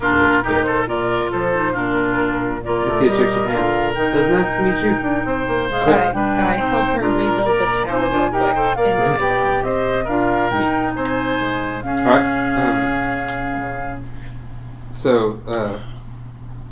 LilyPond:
<<
  \new Staff \with { instrumentName = "flute" } { \time 4/4 \tempo 4 = 137 ais'4. c''8 d''4 c''4 | ais'2 d''4 dis''4 | f''4 g''2.~ | g''4 f''4 g''2 |
ais''2 gis''4 g''4 | f''4 g''4 dis''4 f''4 | g''4 gis''2 f''4~ | f''1 | }
  \new Staff \with { instrumentName = "oboe" } { \time 4/4 f'4 g'8 a'8 ais'4 a'4 | f'2 ais'2~ | ais'1 | c''2 b'4 c''4 |
ais'4 d''4 c''4 ais'8 c''8 | d''2 c''4 ais'4~ | ais'4 c''2 gis'4~ | gis'1 | }
  \new Staff \with { instrumentName = "clarinet" } { \time 4/4 d'4 dis'4 f'4. dis'8 | d'2 f'4 g'4 | f'4 dis'2.~ | dis'4 gis'4 d'4 dis'4 |
f'4 ais'4 dis'8 f'8 g'8 a'8 | ais'8 gis'8 g'2 f'4 | dis'2. cis'4~ | cis'1 | }
  \new Staff \with { instrumentName = "bassoon" } { \time 4/4 ais4 dis4 ais,4 f4 | ais,2 ais8 a8 g4 | d4 dis4 dis'4. d'8 | c'8 ais8 gis4 g4 c'4 |
d'4 ais4 c'8 d'8 dis'4 | ais4 b4 c'4 d'4 | dis'4 c'4 gis4 cis'4~ | cis'2. cis4 | }
>>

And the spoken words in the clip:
for this kid. The kid shakes your hand. It was nice to meet you. Cool. I I help her rebuild the tower real quick, and then I go downstairs. Neat. All right. Um. So, uh,